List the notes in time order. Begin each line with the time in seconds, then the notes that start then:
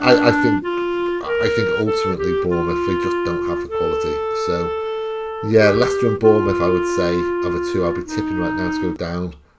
0.00 D4
0.61 F4
1.25 A#4
1.84 A4
2.16 G4
2.47 F4
3.68 A4
5.58 G4
6.20 F4
8.05 D#4